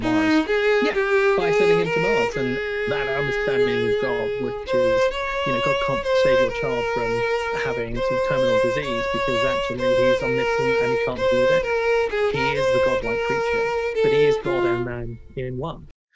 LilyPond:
\new Staff \with { instrumentName = "violin" } { \time 4/4 \tempo 4 = 129 dis'4 gis'4 g'4 gis'4 | ais'4 gis'2.~ | gis'2 c''4 cis''4~ | cis''4 c''4 ais'2~ |
ais'4 c''2 cis''4~ | cis''4 c''4 ais'2 | c''4 ais'4 gis'8 ais'8 c''4 | ais'2 a'4 f'4 | }